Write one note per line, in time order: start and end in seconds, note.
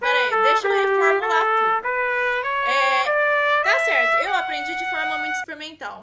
0.01 0.31 B4
0.31 0.61 A4
0.63 1.21 G4
1.21 1.82 A4
1.83 2.43 B4
2.43 3.03 C#5
3.05 3.63 D5
3.63 4.24 E5
4.26 5.44 F#5